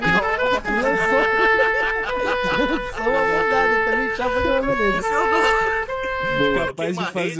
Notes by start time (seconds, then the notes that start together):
0.01 G#4
0.22 A4
0.38 B4
0.64 G#4
0.83 A4
2.08 B4
2.96 A4
4.19 B4
4.61 C#5
5.02 A4
5.87 C5